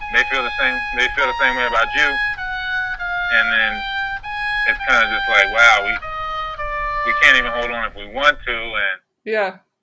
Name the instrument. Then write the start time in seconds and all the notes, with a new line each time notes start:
oboe
0.00 G#5
1.19 A#5
1.81 G#5
2.37 F#5
2.98 F5
3.59 G5
4.23 G#5
4.79 G5
5.69 F5
6.01 D#5
6.57 D5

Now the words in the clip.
They feel the same they feel the same way about you. And then it's kind of just like wow we we can't even hold on if we want to and yeah.